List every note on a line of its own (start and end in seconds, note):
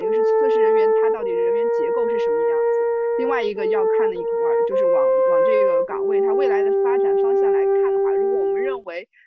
0.00 1.18 A4
1.19 3.54 A#4
3.56 4.14 A4
4.14 4.70 A#4
4.70 5.88 C5
5.89 8.83 G4